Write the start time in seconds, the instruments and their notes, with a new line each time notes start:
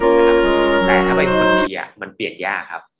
0.00 bassoon A#3, horn C#4, clarinet F4, oboe A#4
0.43 bassoon G#3
0.80 bassoon F#3, clarinet F#4
1.25 horn D#4, oboe C5